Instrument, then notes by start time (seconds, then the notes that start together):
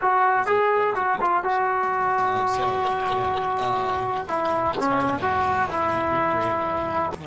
trombone
0.01 F#4
0.46 G#4
0.95 F#4
1.20 F4
1.43 F#4
4.28 E4
4.79 C#4
5.21 F#4
5.69 E4